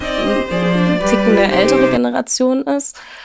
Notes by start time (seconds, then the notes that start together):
0.00 C4 D#4 D5 D#5
0.24 G4 C5
0.50 F3 G#4 D5
0.74 D4
0.98 G3 G4 B4
1.27 F4
1.48 C3 D#4 G4 C5